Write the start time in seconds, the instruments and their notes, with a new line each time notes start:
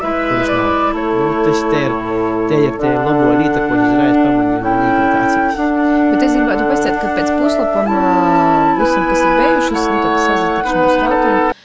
0.00 bassoon G#3, clarinet E4, oboe B4, flute E5
0.47 flute D5
0.92 bassoon A3, oboe A4, flute C#5
1.84 bassoon A2
2.77 bassoon D3, clarinet D4, flute F#5
3.71 bassoon D4
4.60 bassoon C#4, clarinet E4, flute G5
5.55 clarinet D4, bassoon D4, flute F#5
6.50 bassoon D3
6.93 bassoon D4
7.40 flute E5
7.84 bassoon C#4, clarinet E4, flute A5
8.76 bassoon B3, oboe B4, flute G#5
9.70 bassoon A3, oboe C#5, flute F#5
10.63 bassoon B3, clarinet D#4, oboe B4
11.09 oboe A4